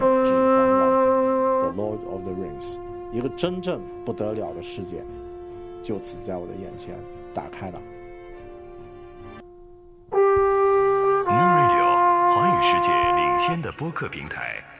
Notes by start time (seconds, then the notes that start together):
0.00 C4
1.73 F4
10.13 G4
11.25 F4